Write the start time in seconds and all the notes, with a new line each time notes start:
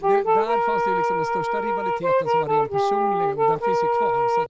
0.01 G4
0.23 A4
0.46 A#4
2.01 C5
2.24 A#4
2.45 A4
2.68 G4
3.35 A4
3.60 A#4